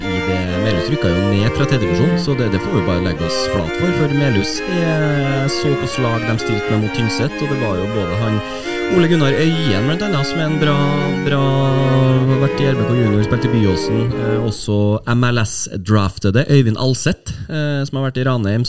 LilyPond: <<
  \new Staff \with { instrumentName = "violin" } { \time 4/4 \tempo 4 = 132 f''4 dis''4 d''4 c''4~ | c''4 ais'2 dis''4 | f''4 g''4 gis''4 f''4~ | f''4 g''4 f''4 g''4 |
gis''4 dis''2 f''4 | fis''2 f''4 fis''4~ | fis''4 dis''2 b'4 | cis''4 ais'2 gis'4 | }
  \new Staff \with { instrumentName = "violin" } { \time 4/4 ais'4 c''4 ais'2 | a'4 f'2 c''4 | ais'2 gis'2 | cis''4. dis''8 gis'4 ais'4 |
c''2. ais'4~ | ais'4 gis'2 ais'4~ | ais'4 fis'2 gis'4~ | gis'8 fis'8 e'4 dis'8 cis'8 c'4 | }
  \new Staff \with { instrumentName = "viola" } { \time 4/4 d'4 c'8 f'4. g'4 | f'8 dis'8 d'2 g'4 | f'4 dis'2 cis'8 dis'8 | f'4 dis'4 f'8 dis'8 cis'4 |
dis'4 gis'2 f'4 | dis'2 cis'2~ | cis'4 b4. cis'8 dis'4 | gis2 g4 dis4 | }
  \new Staff \with { instrumentName = "cello" } { \time 4/4 ais4 a4 ais4 dis4 | f4 ais,2 c'4 | d'4 dis'4 c'4 cis'8 c'8 | ais8 gis8 ais8 c'8 cis'8 c'8 ais4 |
gis4. ais8 c'4 d'4 | dis'4 c'4 cis'4 fis4~ | fis4 b,4 b8 ais8 gis8 fis8 | e8 dis8 cis4 dis4 gis,4 | }
>>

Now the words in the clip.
i det. Melhus rykka jo ned fra tredjevisjon, så det, det får vi bare legge oss flat for. For Melhus er, så hvilket lag de stilte med mot Tynset, og det var jo både han Ole Gunnar Øyen, blant annet, som er en bra, bra har vært i RBK junior, spilt i Byåsen. Eh, også MLS-draftede Øyvind Alseth, eh, som har vært i Ranheim.